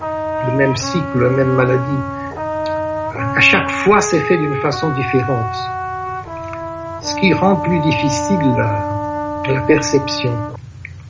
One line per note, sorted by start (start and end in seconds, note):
0.00 0.78 D#4
0.79 2.35 C#4
2.36 3.14 D#4
3.16 3.91 C#4
3.91 4.69 G#4
4.71 6.25 F#4
6.25 7.03 E4
7.03 10.53 D4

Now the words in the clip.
le même cycle, la même maladie. À chaque fois, c'est fait d'une façon différente. Ce qui rend plus difficile la, perception.